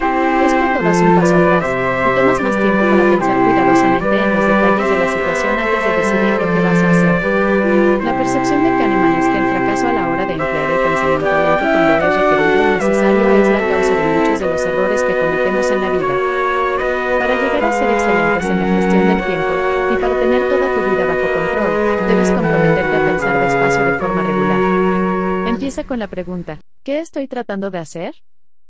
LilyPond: <<
  \new Staff \with { instrumentName = "trumpet" } { \time 4/4 \tempo 4 = 75 c''4. d''8 e''4 d''4 | c''4 d''4 e''2 | d''2 c''2~ | c''4 e''4 g''4 fis''4 |
e''2 dis''2 | cis''4 dis''4 f''4 fis''4~ | fis''4 dis''2. | fis''4 f''4 cis''2 | }
  \new Staff \with { instrumentName = "flute" } { \time 4/4 g'4 a'8 b'8 c''4 b'4 | g'4 b'4 c''2~ | c''4 b'4 g'2~ | g'4 c''4 d''8 e''8 d''8 a'8 |
b'4 a'4 b'2 | cis''4 b'2 ais'4 | cis''4 b'2.~ | b'2 ais'2 | }
  \new Staff \with { instrumentName = "viola" } { \time 4/4 e'4 f'4 g'4. f'8 | e'4 g'2 a'4~ | a'4 g'8 f'8 e'2~ | e'4 g'4. e'8 fis'4 |
g'4 fis'8 e'8 fis'2~ | fis'2 gis'4 cis'4 | fis'2. gis'4 | a'8 fis'8 gis'4 fis'2 | }
  \new Staff \with { instrumentName = "cello" } { \time 4/4 c'4 f4 c4 g4 | c4 g4 c'8 b8 a8 g8 | f4 g4 c2~ | c4 c'4 b8 cis'8 d'4 |
g4 c'4 b2 | ais4 b8 ais8 gis4 fis4 | ais4 b4. ais8 gis8 fis8 | e8 dis8 cis4 fis2 | }
>>